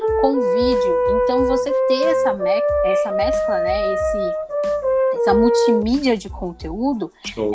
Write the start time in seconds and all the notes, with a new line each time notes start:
0.00 A4
0.33 B4
1.67 C5
2.39 D5
3.08 D#5
4.49 D5
4.82 C5
5.15 A#4